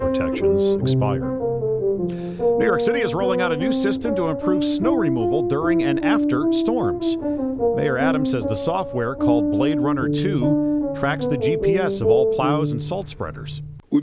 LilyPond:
\new Staff \with { instrumentName = "tuba" } { \time 4/4 \tempo 4 = 150 c'4 g4 c4 c'8 ais8 | a8 g8 f4 ais2 | b4 c'4 cis'4 d'4 | e'4 f'4 e'4 d'4 |
e'4 f'8 e'8 d'8 c'8 ais4 | c'4 cis'2 d'4~ | d'4 d4 d'4 cis'4 | b8 a8 g4 a4 d4 | }